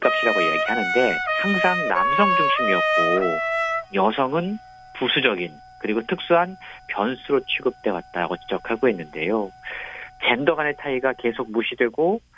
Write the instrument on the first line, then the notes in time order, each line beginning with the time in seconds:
trumpet
0.02 D#5
0.65 F#5
1.26 D#5
1.94 C#5
2.55 D#5
3.20 E5
3.82 F#5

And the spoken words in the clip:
값이라고 이야기하는데 항상 남성 중심이었고 여성은 부수적인 그리고 특수한 변수로 취급돼 왔다고 지적하고 있는데요. 젠더 간의 차이가 계속 무시되고